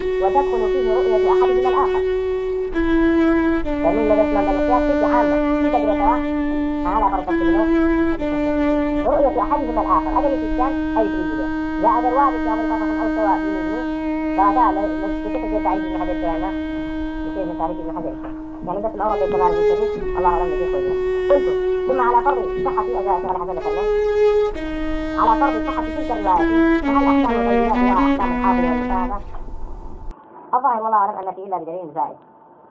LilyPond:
\new Staff \with { instrumentName = "viola" } { \time 4/4 \tempo 4 = 66 fis'2. e'4 | d'1 | e'4 d'4 dis'2~ | dis'1~ |
dis'1~ | dis'4 gis'4 fis'2~ | fis'2 gis'4 dis'4~ | dis'4 e'8 cis'8 ais8 b16 cis'16 b4 | }